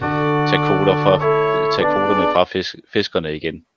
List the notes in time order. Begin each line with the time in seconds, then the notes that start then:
0.00 D3 F#4 A4 D5
1.19 A3 E4 C#5
1.77 B3 D4 D5
2.11 G#4